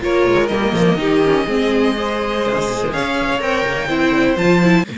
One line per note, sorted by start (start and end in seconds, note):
0.00 0.26 A#3
0.00 0.48 F4
0.00 0.99 A#4
0.00 0.47 C#5
0.26 0.49 G#3
0.47 0.72 G3
0.47 0.97 A#3
0.47 2.89 D#5
0.72 0.95 F3
0.95 1.44 D#3
0.95 1.21 D#4
0.95 1.46 G4
1.23 1.47 C#4
1.46 2.91 G#3
1.46 1.95 C4
1.46 1.94 G#4
1.96 3.40 G#4
1.96 2.93 C5
2.92 3.41 C#4
2.92 3.88 C#5
2.92 3.40 F5
3.40 3.65 C4
3.40 3.88 A#4
3.40 4.37 G5
3.66 3.89 A#3
3.88 4.36 C4
3.88 4.37 E4
3.88 4.84 C5
4.36 4.84 F3
4.36 4.61 F4
4.36 4.84 A5
4.62 4.84 E4